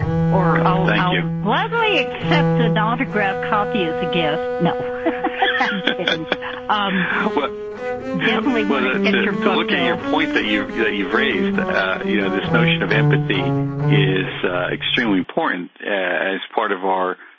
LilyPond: \new Staff \with { instrumentName = "double bass" } { \time 4/4 \tempo 4 = 135 e1 | b4 e2 b4~ | b1~ | b1 |
gis4. b8 c'8 a8 d'4 | g4 a4 b8 cis'8 d'8 c'8 | gis4 a8 g8 fis4 g8 fis8 | e4 d4 cis4 d4 | }